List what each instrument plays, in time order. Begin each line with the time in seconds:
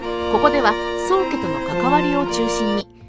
0.00 double bass A#3, clarinet F4, violin D5, oboe A#5
1.10 double bass C4, clarinet E4, violin C5
1.67 double bass F3, clarinet F4, oboe A5
2.24 double bass A#3, violin D5, oboe A#5